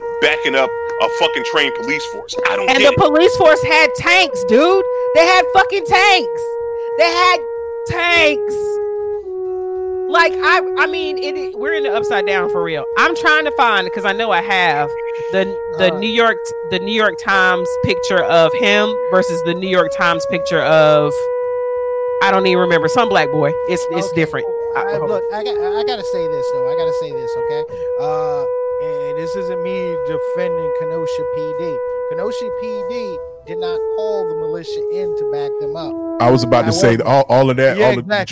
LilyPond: \new Staff \with { instrumentName = "horn" } { \time 4/4 \tempo 4 = 52 ais'2 b'4. cis''16 b'16~ | b'4 ais'2 gis'4 | fis'2 gis'4 ais'4~ | ais'2. b'4~ |
b'4 cis''4 b'2~ | b'4 ais'4 gis'8 b'4 ais'8 | b'1~ | b'4 a'4 gis'4 e'4 | }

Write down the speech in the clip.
backing up a fucking trained police force. I don't And get the it. police force had tanks, dude. They had fucking tanks. They had tanks. like I I mean it, it- we're in the upside down for real. I'm trying to find because I know I have the the Uh, New York the New York Times picture of him versus the New York Times picture of I don't even remember some black boy. It's it's Okay, different. cool. I- I, look, I got I gotta say this though. I gotta say this, okay? Uh and this isn't me defending Kenosha PD. Kenosha PD did not call the militia in to back them up. I was about to say all, all of that. Yeah, all of the exactly.